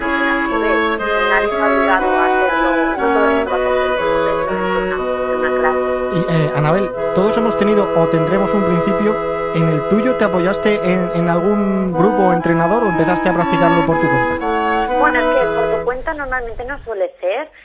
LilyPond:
<<
  \new Staff \with { instrumentName = "flute" } { \time 4/4 \tempo 4 = 121 cis''2 dis''4 e''4 | fis''4 gis''4 fis''8 e''8 dis''4 | cis''2 dis''2~ | dis''2 e''2~ |
e''1~ | e''1 | fis''4 gis''2 a''4 | gis''4 fis''4. e''4. | }
  \new Staff \with { instrumentName = "oboe" } { \time 4/4 gis'4 cis''4 c''4 cis''4 | b'2 cis''4 b'4~ | b'4 ais'4 b'2~ | b'1~ |
b'1~ | b'1~ | b'2. cis''4 | gis'4 cis''4 b'2 | }
  \new Staff \with { instrumentName = "clarinet" } { \time 4/4 e'2 gis'2 | fis'4 e'4 cis'4 fis'4 | gis'4 fis'2.~ | fis'2 gis'2~ |
gis'1~ | gis'1 | dis'4 e'2.~ | e'2 dis'4 gis'4 | }
  \new Staff \with { instrumentName = "bassoon" } { \time 4/4 cis'4 a4 gis4 cis'4 | dis'4 e'4 ais4 b4 | e4 fis4 b,2~ | b,2 e2~ |
e1~ | e2. gis4 | b4 e'4 dis'4 cis'4 | b4 a4 b4 e4 | }
>>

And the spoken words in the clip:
entrena a su nivel. Nadie está obligado a hacerlo, no todo el mundo va a coger el mismo peso dentro de una, de una clase. Y, eh, Anabel, todos hemos tenido o tendremos un principio. ¿En el tuyo te apoyaste en, en algún grupo o entrenador o empezaste a practicarlo por tu cuenta? Bueno, es que por tu cuenta normalmente no suele ser.